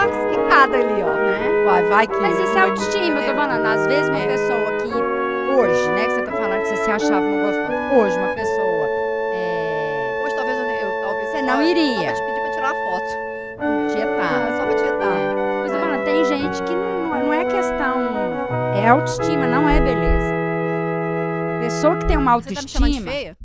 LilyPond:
<<
  \new Staff \with { instrumentName = "trumpet" } { \time 4/4 \tempo 4 = 86 gis'4. ais'8 b'4 cis''4 | b'4 ais'4 b'4 cis''4 | d''4 e''4 fis''4 gis''4 | a''1~ |
a''2.~ a''8 fis''8~ | fis''4. g''8 fis''8 e''4 fis''8~ | fis''2.~ fis''8 e''8~ | e''1 | }
  \new Staff \with { instrumentName = "horn" } { \time 4/4 dis'4 gis'8 g'8 gis'4 ais'4 | gis'4 g'4 gis'4 fis'4~ | fis'4 a'2 b'4 | cis''1~ |
cis''2.~ cis''8 a'8~ | a'8 b'2. ais'8~ | ais'8 b'2.~ b'8~ | b'1 | }
  \new Staff \with { instrumentName = "trombone" } { \time 4/4 b8 cis'8 dis'2 e'4 | dis'2. cis'4 | b4 e'4 d'2 | e'1~ |
e'2.~ e'8 d'8~ | d'2~ d'8 cis'8 b8 cis'8~ | cis'8 dis'8 e'4 dis'16 cis'16 dis'4 gis'8~ | gis'1 | }
  \new Staff \with { instrumentName = "tuba" } { \time 4/4 gis8 ais8 b8 ais8 gis4 g4 | gis4 dis4 gis4 ais4 | b4 cis'4 d'4 b4 | a1~ |
a2.~ a8 d'8 | cis'8 b8 a8 g2 fis8~ | fis8 b2 b,4 e8~ | e1 | }
>>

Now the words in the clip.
uma esquicada ali, ó. Né? Vai, vai que. Mas isso é uma- autoestima, eu tô falando. Às vezes uma É. pessoa que, hoje, né, que você tá falando que você se achava uma gostosa. Hoje, uma pessoa. É, Hoje talvez eu, eu talvez Você eu não só, iria. Só pra te pedir pra tirar uma foto. Oh, meu Tietar. Ah, só pra tietar. é. Mas eu É. tô falando, tem gente que não, não é- não é questão. É autoestima, não é beleza. A pessoa que tem uma Você tá me autoestima. chamando de feia?